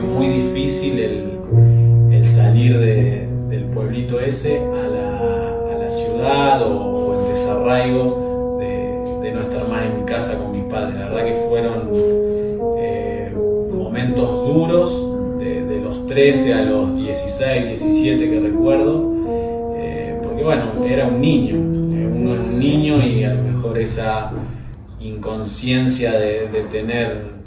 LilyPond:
\new Staff \with { instrumentName = "tuba" } { \time 4/4 \tempo 4 = 81 fis2 ais,2 | b,2 b4 ais4~ | ais4 b2.~ | b2. ais4 |
gis4 ais4 gis8 fis8 b4~ | b2 c'4 cis'4 | dis'4 e'4 ais2 | b4 e4 fis4 b,4 | }